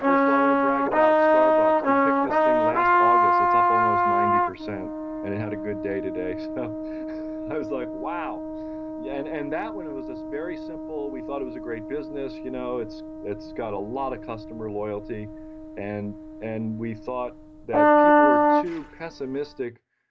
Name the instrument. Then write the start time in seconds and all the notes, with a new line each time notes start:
trombone
0.00 C#4
0.92 D#4
1.83 C#4
2.29 D#4
2.74 F4
4.53 D#4
17.74 D4